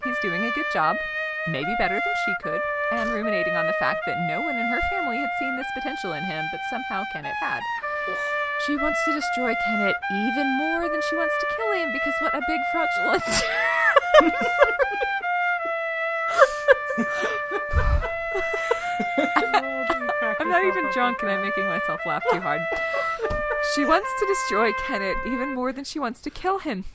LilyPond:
\new Staff \with { instrumentName = "trumpet" } { \time 4/4 \tempo 4 = 75 d''4 dis''4 f''4 d''4 | dis''4 f''2 g''4~ | g''4 gis''8 ais''16 d''4~ d''16 e''8 f''8~ | f''8 g''4 d''4 e''4 f''8~ |
f''8 e''4 f''4 g''8 f''8 e''8~ | e''8 d''2 e''4 f''8~ | f''8 e''8 d''8 c''4 d''4 e''16 f''16 | e''4 d''4 c''2 | }